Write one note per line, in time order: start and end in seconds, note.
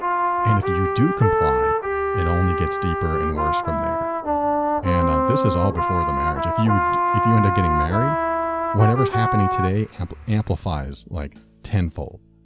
0.00 0.61 F4
0.62 1.20 G4
1.20 1.80 A4
1.82 3.33 G4
3.36 3.64 F4
3.64 4.24 E4
4.24 4.82 D4
4.82 5.73 C4
5.77 6.35 F4
6.35 6.66 E4
6.67 7.89 F4
7.91 8.79 E4
8.79 8.94 F#4
8.95 9.10 G4
9.11 9.72 F#4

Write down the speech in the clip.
And if you do comply, it only gets deeper and worse from there. And uh, this is all before the marriage. If you if you end up getting married, whatever's happening today ampl- amplifies like tenfold.